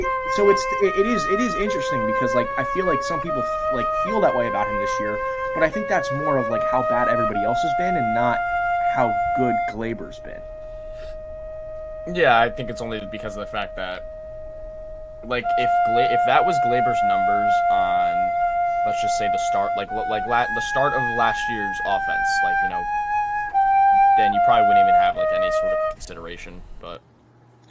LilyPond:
\new Staff \with { instrumentName = "flute" } { \time 4/4 \tempo 4 = 74 c''4 dis''4 c''4 cis''4 | dis''4 c''2 cis''4 | dis''4 f''2. | dis''1~ |
dis''2. f''4~ | f''1~ | f''8 fis''8 gis''2 g''4 | gis''4 g''4 f''4 dis''4 | }